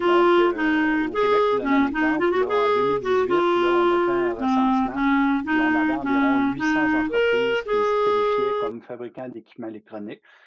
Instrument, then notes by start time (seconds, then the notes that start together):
clarinet
0.00 F4
0.54 D#4
1.12 G#4
1.61 C#4
1.92 D#4
2.18 F4
2.31 F#4
2.47 G#4
3.01 F#4
3.27 F4
4.36 C4
4.91 C#4
5.43 D#4
6.02 C#4
6.56 D#4
7.09 A#4
7.65 G#4